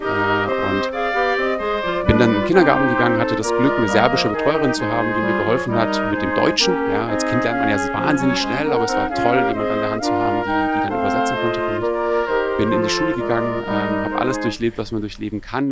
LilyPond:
<<
  \new Staff \with { instrumentName = "flute" } { \time 4/4 \tempo 4 = 132 dis''2 f''4 dis''4 | d''4. c''2 d''8~ | d''8 dis''2 c''4. | cis''8 dis''4 c''4 ais'8 gis'8 dis''8~ |
dis''8 f''8 gis'8 gis''4. fis''4 | f''4 dis''4 f''4 g''4 | f''4 dis''4 d''4 c''4~ | c''4 d''4 dis''4 c''4 | }
  \new Staff \with { instrumentName = "oboe" } { \time 4/4 ais'4 c''4 d''4. c''8~ | c''8 b'4 g'4. a'8 ais'8~ | ais'4. gis'8 g'8 gis'4.~ | gis'8 ais'4 gis'4 g'4 gis'8~ |
gis'2 cis''8 c''8 ais'4 | gis'8 ais'8 c''4 ais'2 | c''2 ais'2 | a'4 ais'2~ ais'8 gis'8 | }
  \new Staff \with { instrumentName = "clarinet" } { \time 4/4 g'2 gis'8 g'4 gis'8 | f'8 d'8 dis'16 f'16 dis'2 f'8~ | f'8 ais4 dis'2 f'8~ | f'8 dis'2 cis'4 dis'8~ |
dis'8 cis'2. dis'8 | f'8 g'8 gis'4 f'4 dis'4 | c'4 f'2 g'4 | f'2 dis'2 | }
  \new Staff \with { instrumentName = "bassoon" } { \time 4/4 dis'4 c'4. b8 c'8 gis8 | f8 g4 c4 c'4 ais8 | gis8 g8 f8 dis4 gis4 g8 | f8 g4 gis4 ais4 c'8~ |
c'8 cis'4 f8 fis8 gis8 ais8 c'8 | cis'4 c'4 d'4 dis'4 | a2 ais4 dis4 | f4 gis4 g4 gis4 | }
>>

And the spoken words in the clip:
Äh, und bin dann in den Kindergarten gegangen, hatte das Glück, eine serbische Betreuerin zu haben, die mir geholfen hat mit dem Deutschen. Ja, als Kind lernt man ja wahnsinnig schnell, aber es war toll, jemand an der Hand zu haben, die, die dann übersetzen konnte für mich. Bin in die Schule gegangen, ähm, habe alles durchlebt, was man durchleben kann.